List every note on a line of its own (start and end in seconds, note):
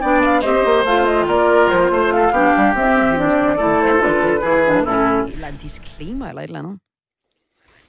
0.00 0.44 B3
0.00 0.43 D4
0.00 0.41 D5
0.00 0.21 G5
0.24 0.42 F5
0.41 0.65 C4
0.41 0.85 G4
0.41 1.25 C5
0.41 0.83 D#5
0.65 0.84 A#3
0.84 1.26 A3
0.84 2.33 F4
0.84 1.05 F5
1.05 1.26 D#5
1.27 1.69 A#3
1.27 1.90 A#4
1.27 1.69 D5
1.69 1.90 F3
1.69 2.11 C5
1.90 2.31 A3
1.90 2.13 C5
2.11 2.32 A4
2.11 2.74 F5
2.31 2.52 B3
2.31 2.75 D4
2.31 3.56 G4
2.57 2.74 G3
2.74 3.58 C4
2.74 3.16 C4
2.74 3.17 E5
3.16 3.58 D4
3.16 3.81 D5
3.56 4.00 A3
3.56 3.98 E4
3.56 4.40 A4
3.81 4.00 C5
3.98 4.42 D3
3.98 4.40 F4
3.98 4.84 B4
4.41 4.85 E3
4.41 4.62 E4
4.41 4.83 G#4
4.65 4.86 D4
4.84 5.28 A2
4.84 5.28 C#4
4.84 5.26 E4
4.84 5.26 A4